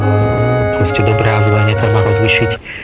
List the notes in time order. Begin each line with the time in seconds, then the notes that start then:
0.00 C4 G#4 D#5 F#5
0.86 C#4 C#5 F5
1.70 A#3 A#4 F#5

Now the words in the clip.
proste dobré a zlé netreba rozlišiť,